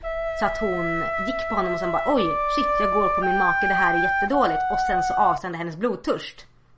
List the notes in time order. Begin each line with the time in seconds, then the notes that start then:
0.02 E5
2.15 D5
3.21 G5
4.31 F#5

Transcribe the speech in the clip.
Så att hon gick på honom och sen bara oj shit jag går på min make det här är jättedåligt. Och sen så avsände hennes blodtörst.